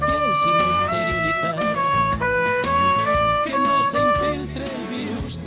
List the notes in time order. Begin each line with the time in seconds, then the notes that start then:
0.00 D5
0.87 E5
1.56 D5
1.75 C#5
2.20 B4
2.64 C#5
3.05 D5
3.52 C#5
3.94 D5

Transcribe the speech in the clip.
piel sin esterilizar. Que no se infiltre el virus